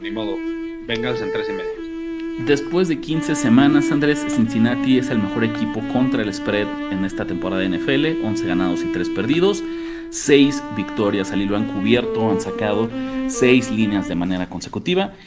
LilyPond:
\new Staff \with { instrumentName = "viola" } { \time 4/4 \tempo 4 = 135 e'2 a'2 | e'2. d'4 | e'4 d'4 cis'4 d'4~ | d'4 cis'4 d'2 |
e'1~ | e'2. d'4~ | d'2 cis'4 a4 | ais4 c'4 ais8 c'8 d'4 | }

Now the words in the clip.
ni modo. Bengals en tres y medio. Después de 15 semanas, Andrés, Cincinnati es el mejor equipo contra el spread en esta temporada de NFL, 11 ganados y 3 perdidos, 6 victorias al hilo han cubierto, han sacado 6 líneas de manera consecutiva.